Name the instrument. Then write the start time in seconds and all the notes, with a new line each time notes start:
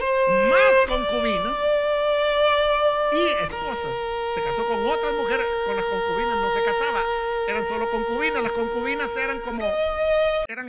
violin
0.00 C5
0.89 D5
3.51 A#4
9.60 D#5